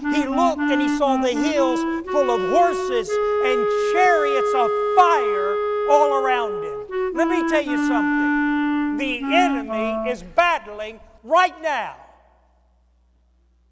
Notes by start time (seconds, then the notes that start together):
0.00 D4
0.27 C4
0.55 D4
1.02 C4
1.31 D4
1.52 E4
2.04 F#4
3.05 G#4
6.88 F#4
7.11 E4
7.63 D4
9.17 C#4
9.64 A3